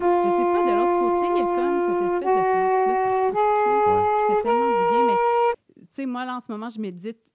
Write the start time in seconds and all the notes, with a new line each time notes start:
0.00 F4
2.21 F#4
3.31 G#4
4.43 A#4